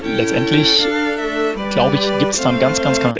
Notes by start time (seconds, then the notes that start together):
0.00 C#4 E4 A4 G5
0.75 D4 F5
1.16 A3 E5
1.54 G3 G4 B4 D5
2.35 A3 C4 C5 F5